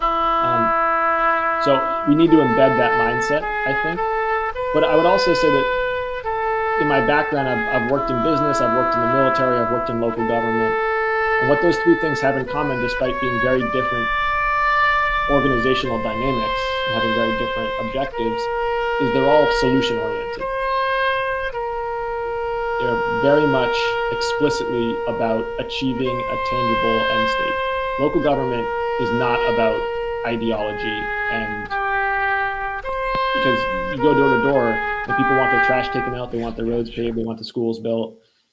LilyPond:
\new Staff \with { instrumentName = "oboe" } { \time 4/4 \tempo 4 = 53 e'2 a'4 gis'8 a'8 | b'4. a'4 gis'8 e'4~ | e'4 a'2 b'8 cis''8 | d''2 c''2 |
ais'2 c''4 ais'4~ | ais'2. c''4~ | c''4 ais'2 gis'4 | g'4 c''4 ais'8 gis'8 g'4 | }